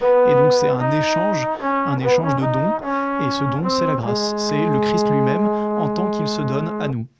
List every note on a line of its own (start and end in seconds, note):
0.01 0.79 B3
0.79 1.59 D#4
1.59 1.99 C#4
2.03 2.22 B3
2.22 2.41 C#4
2.41 2.81 D#4
2.82 3.62 C#4
3.62 4.02 C4
4.04 6.93 G#3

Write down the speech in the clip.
Et donc c'est un échange, un échange de dons, et ce don, c'est la grâce. C'est le Christ lui-même en tant qu'il se donne à nous.